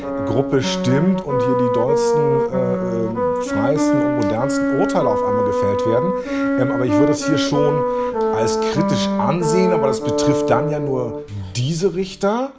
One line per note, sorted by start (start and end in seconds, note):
0.00 0.62 C#3
0.62 1.24 F#3
1.27 1.86 B3
1.86 2.48 A#3
2.52 3.13 F#3
3.13 3.44 B3
3.44 3.74 C#4
3.74 4.36 D4
4.37 4.98 C#4
4.98 6.23 B3
6.24 6.86 C#4
6.86 7.18 D4
7.19 7.50 C#4
7.51 8.12 B3
8.12 8.74 A3
8.74 9.36 G3
9.38 9.98 A3
9.98 11.23 D3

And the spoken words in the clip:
Gruppe stimmt und hier die dollsten, äh, äh, freiesten und modernsten Urteile auf einmal gefällt werden. Ähm, aber ich würde es hier schon als kritisch ansehen, aber das betrifft dann ja nur diese Richter,